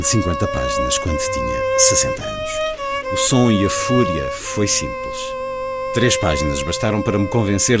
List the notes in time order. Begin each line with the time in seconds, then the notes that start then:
0.00 C#5
1.07 C5
2.20 D#5
2.76 C#5
3.03 C5
3.29 C#5
4.43 C5